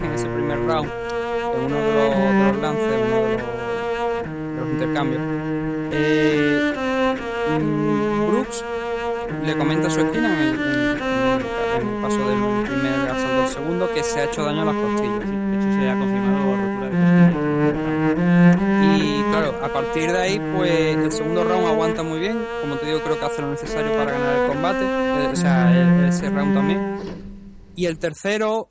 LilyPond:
\new Staff \with { instrumentName = "cello" } { \time 4/4 \tempo 4 = 71 ais,4 ais4 a8 g8 a4 | ais4 dis2 dis'8 d'8 | c'8 ais8 gis4 ais4 dis4 | dis'8 d'8 c'8 ais8 gis4 cis'8 c'8 |
ais4 gis4 g2 | f8 d8 dis8 f8 g8 gis8 ais4 | dis4 a4 ais2 | a8 b8 c'4 f4 g4 | }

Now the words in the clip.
que en ese primer round, en uno de los, de los lances, en uno de los, de los intercambios, eh, mm, Brooks le comenta a su esquina en el, en, en el, en el paso del primer asalto al segundo que se ha hecho daño a las costillas. Sí, de hecho se ha confirmado rotura de costillas en el primer round. Y claro, a partir de ahí, pues el segundo round aguanta muy bien. Como te digo, creo que hace lo necesario para ganar el combate. Eh, o sea, e- ese round también. Y el tercero